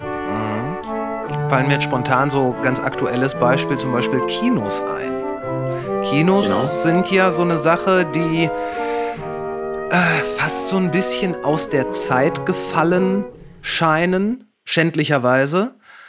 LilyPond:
<<
  \new Staff \with { instrumentName = "flute" } { \time 4/4 \tempo 4 = 144 d''2 e''4 fis''4~ | fis''2 e''4 d''4~ | d''4 c''2 d''4 | e''2 d''4 dis''4 |
f''4 d''2 dis''4 | f''2 dis''2~ | dis''4 fis''8 e''8 dis''4 cis''4 | b'2 ais'4 b'4 | }
  \new Staff \with { instrumentName = "horn" } { \time 4/4 a'1~ | a'1 | gis'4 a'2 g'4~ | g'4 c''4 b'4 c''4~ |
c''4 ais'4. gis'8 fis'4 | b'4 ais'4 g'2 | gis'4 fis'2. | gis'2 fis'2 | }
  \new Staff \with { instrumentName = "saxophone" } { \time 4/4 fis'2 cis'4 d'4~ | d'2 e'4 fis'4 | e'2 f'4 d'4 | c'8 d'8 e'8 f'8 g'2 |
f'2. dis'4~ | dis'4 d'4 ais2 | b4 cis'4 b4. cis'8 | dis'4 cis'2 b4 | }
  \new Staff \with { instrumentName = "double bass" } { \time 4/4 d'2 a4 d4~ | d4 d'4 cis'4 b4 | e4 a2 b4 | c'4 c4 g4 c'8 ais8 |
a4 ais2 b8 ais8 | gis4 ais4 dis2 | gis4 ais4 b4. ais8 | gis8 fis8 f8 cis8 fis8 f8 dis4 | }
>>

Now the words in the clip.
Mhm. Fallen mir jetzt spontan so ganz aktuelles Beispiel, zum Beispiel Kinos ein. Kinos genau. sind ja so eine Sache, die äh, fast so ein bisschen aus der Zeit gefallen scheinen, schändlicherweise.